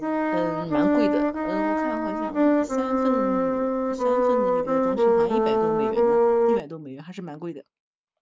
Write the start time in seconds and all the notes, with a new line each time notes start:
0.00 D#4
0.69 D4
1.33 D#4
2.33 D4
2.68 C4
3.97 B3
4.65 C4
4.95 A#3
5.28 A3
5.94 A#3